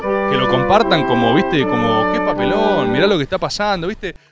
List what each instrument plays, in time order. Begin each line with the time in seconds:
0.00 bassoon G3, saxophone G4, flute B4, oboe D5
0.43 saxophone F4
0.78 bassoon C3, saxophone E4, flute G4, oboe C5
1.58 bassoon F#3, saxophone D4, flute A4, oboe D5
2.34 bassoon G3, flute G4, oboe B4